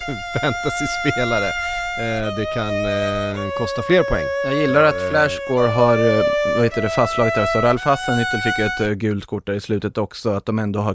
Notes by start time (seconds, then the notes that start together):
0.00 F5
2.22 D#5
3.35 C#5
5.56 D5
6.71 E5
7.76 F#5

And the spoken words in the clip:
fantasy-spelare. Eh, det kan eh, kosta fler poäng. Jag gillar att För, eh, Flashscore har, eh, vad heter det, fastslagit där, så Ralf Hassenhüttel fick ju ett uh, gult kort där i slutet också, att de ändå har